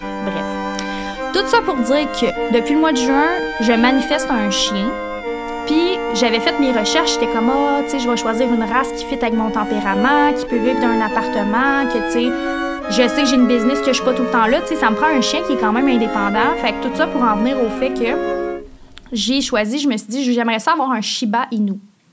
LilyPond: <<
  \new Staff \with { instrumentName = "violin" } { \time 4/4 \tempo 4 = 103 g''2. f''4~ | f''4 g''2. | f''1~ | f''1 |
fis''2 a''2 | gis''4 fis''4 gis''4 e''4 | dis''8. fis''16 dis''2 f''4~ | f''4 dis''2 cis''4 | }
  \new Staff \with { instrumentName = "flute" } { \time 4/4 b'2 c''2 | ais'2. c''4~ | c''4 ais'2.~ | ais'1~ |
ais'4 b'4 a'4 b'4~ | b'4 cis''4 dis''4 cis''4~ | cis''4 c''2 gis'4 | ais'2 gis'8 fis'8 f'4 | }
  \new Staff \with { instrumentName = "viola" } { \time 4/4 d'2 dis'2 | d'4 dis'2.~ | dis'4 d'2.~ | d'1 |
cis'4 d'4 e'4 b4 | e'2 dis'4 gis'4 | a'4 gis'4. fis'8 f'8 dis'8 | cis'2 c'4 gis4 | }
  \new Staff \with { instrumentName = "bassoon" } { \time 4/4 g2 c'4 gis4 | ais4 dis4 dis'8 d'8 c'4 | gis4 ais2.~ | ais1~ |
ais4 b4 cis'4 dis'4 | e'4 cis'4 c'4 cis'4 | fis4 gis2 cis'8 c'8 | ais8 gis8 fis4 gis4 cis4 | }
>>